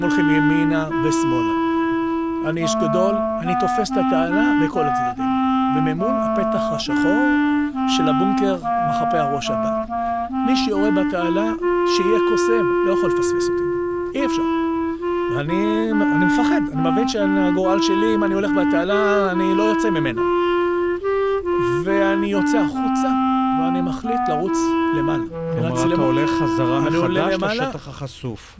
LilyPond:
\new Staff \with { instrumentName = "clarinet" } { \time 4/4 \tempo 4 = 70 d'4 e'2 a4 | b8 c'8 d'8 b8 c'4 a4 | d'4 c'4 ais4 a8 ais8 | c'8 d'8 e'8 f'2~ f'8~ |
f'8 e'4 f'8 e'8 d'4 c'8 | d'8 e'4 d'8 g'8 e'4 f'8~ | f'8 g'8 f'8 e'8 d'8 c'4. | b8 e'4 e8 e'2 | }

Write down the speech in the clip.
הולכים ימינה ושמאלה. אני איש גדול, אני תופס את התעלה מכל הצדדים. וממול הפתח השחור של הבונקר מחפה הראש הבא. מי שיורה בתעלה, שיהיה קוסם, לא יכול לפספס אותי. אי אפשר. ואני אני מפחד, אני מבין שהגורל שלי, אם אני הולך בתעלה, אני לא יוצא ממנה. ואני יוצא החוצה, ואני מחליט לרוץ למעלה. כלומר, אתה למע... הולך חזרה מחדש למעלה, לשטח החשוף.